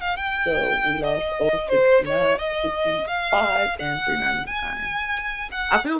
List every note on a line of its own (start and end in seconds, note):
0.00 0.16 F5
0.16 1.02 G5
1.03 1.68 D#5
1.68 2.03 C5
2.05 2.38 C#5
2.38 3.07 D#5
3.07 3.76 F5
3.79 4.46 F#5
4.46 5.49 G#5
5.51 5.85 F#5